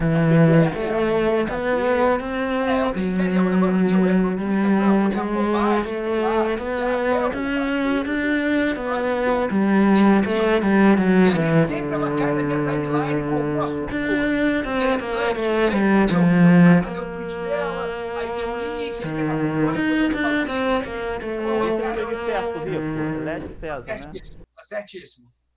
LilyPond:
\new Staff \with { instrumentName = "cello" } { \time 4/4 \tempo 4 = 82 e4 a4 b4 c'4 | fis2 g4 gis4 | a4 b4 cis'4 d'4 | b4 g4 a8 g8 fis8 e8 |
d2. d'4 | c'8 ais8 a8 g8 f4 ais4~ | ais2 dis4 dis'8 d'8 | c'8 ais8 a4 ais4 dis4 | }